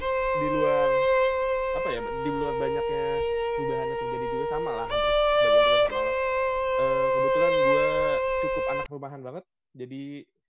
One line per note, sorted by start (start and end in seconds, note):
0.00 1.95 C5
1.95 4.90 A#4
4.90 5.88 D5
5.90 8.85 C5